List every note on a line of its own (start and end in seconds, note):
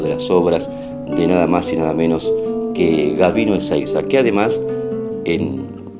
0.00 0.55 B3
0.56 1.06 C#4
1.06 1.61 D4
1.64 2.19 B3
2.22 2.74 A3
2.74 3.30 G3
3.32 3.85 D4
3.85 4.40 G3
4.40 5.50 A3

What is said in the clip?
de las obras de nada más y nada menos que Gavino Ezeiza, que además en